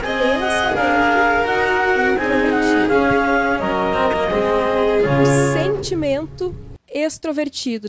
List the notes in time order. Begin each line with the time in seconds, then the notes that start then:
0.00 C4 G#4 D#5 G#5
0.40 F#5
0.75 D4 A#4 F5
1.44 D#4 F#4 F#5
2.14 C4 D#4 G#4 G#5
2.51 F#5
2.88 C#4 F5
3.59 F#3 A#4 D#5
3.93 C4
4.13 A#3
4.28 G#3 C4 G#4
4.99 C#3 F4 C#5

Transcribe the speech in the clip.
pensamento introvertido o sentimento extrovertido.